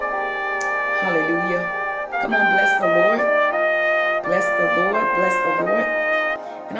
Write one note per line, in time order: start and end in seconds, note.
0.00 2.10 D5
2.11 2.29 F5
2.30 2.81 G5
2.81 3.16 D#5
3.17 3.52 D5
3.52 4.22 D#5
4.23 4.93 D5
4.93 5.63 C5
5.65 6.36 D#5